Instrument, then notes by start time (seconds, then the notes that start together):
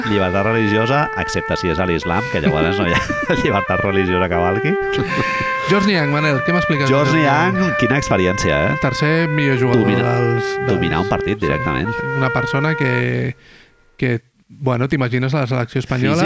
trumpet
0.01 A4
2.01 B4
2.44 G4
2.85 C5
3.07 D5
3.26 B4
3.45 C5
3.66 D5
3.88 G4
4.06 A4
4.31 G4
5.09 C5
5.93 B4
6.12 C5
6.32 D5
6.74 C5
7.53 D5
7.95 C5
9.17 B4
9.55 G4
11.42 C5
11.84 A#4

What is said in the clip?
Llibertat religiosa, excepte si és a l'islam, que llavors no hi ha llibertat religiosa que valgui. George Niang, Manel, què m'expliques? George Niang, quina experiència, eh? Tercer millor jugador Domina- dels, dels... Dominar un partit directament. Sí, una persona que, que bueno, t'imagines a la selecció espanyola...